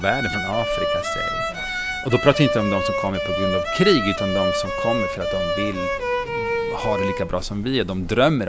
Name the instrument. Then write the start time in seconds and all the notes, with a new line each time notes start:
violin
0.00 F#5
0.52 D5
1.03 E5
1.54 F#5
2.10 E5
2.33 D5
2.58 C#5
3.14 D5
3.64 E5
4.17 D5
4.65 C#5
5.21 D5
5.73 C#5
5.99 B4
6.25 A#4
6.78 B4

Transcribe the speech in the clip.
världen, från Afrika säg, och då pratar jag inte om de som kommer på grund av krig, utan de som kommer för att de vill ha det lika bra som vi. De drömmer